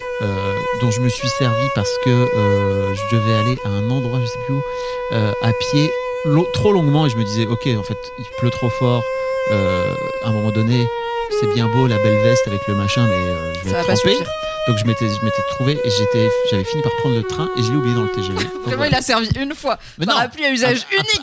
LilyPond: \new Staff \with { instrumentName = "violin" } { \time 4/4 \tempo 4 = 101 b'2 cis''4 b'4~ | b'4 cis''4 b'2~ | b'1~ | b'2 c''2~ |
c''2 ais'4 gis'8 ais'8 | c''4 cis''2 b'4 | dis''4 cis''4. b'4. | ais'4 fis'2. | }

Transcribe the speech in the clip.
euh, dont je me suis servi parce que euh, je devais aller à un endroit, je sais plus où, à pied trop longuement et je me disais, ok, en fait, il pleut trop fort. Euh, à un moment donné, c'est bien beau la belle veste avec le machin, mais euh, je vais Ça va être trempé. Donc je m'étais, je m'étais trouvé et j'étais, j'avais fini par prendre le train et je l'ai oublié dans le TGV. Vraiment, voilà. il a servi une fois. Mais non, parapluie à usage un, un- unique.